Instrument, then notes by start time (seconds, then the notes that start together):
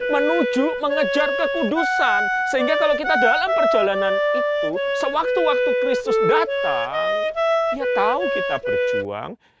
clarinet
0.00 B4
0.88 C#5
1.74 F#5
2.57 D5
3.02 F#5
3.45 E5
3.88 D5
4.73 C#5
5.21 B4
6.05 A4
6.46 C#5
6.91 D#5
7.34 E5
7.79 B4
8.17 C#5
8.63 B4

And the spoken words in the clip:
menuju mengejar kekudusan. Sehingga kalau kita dalam perjalanan itu, sewaktu-waktu Kristus datang, dia tahu kita berjuang,